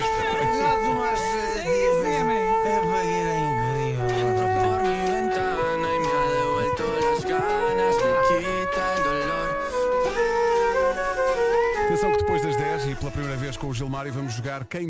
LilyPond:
\new Staff \with { instrumentName = "flute" } { \time 4/4 \tempo 4 = 148 a'1 | b'4 a'2.~ | a'4.~ a'16 fis'2~ fis'16~ | fis'4.~ fis'16 b'2~ b'16~ |
b'8. ais'4 fis'8 gis'8 ais'4 c''16~ | c''8. cis''2.~ cis''16 | b'4 ais'4. c''8 cis''8 c''8 | ais'4 gis'2. | }